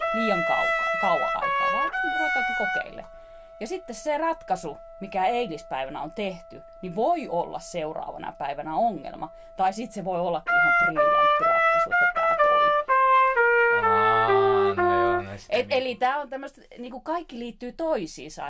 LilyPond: \new Staff \with { instrumentName = "trumpet" } { \time 4/4 \tempo 4 = 126 e''2. cis''4 | fis''2 e''2~ | e''1~ | e''1~ |
e''1~ | e''2 f''4 d''4 | e''4 f''8 e''8 d''4 c''4 | ais'4 a'4 g'4 f'4 | }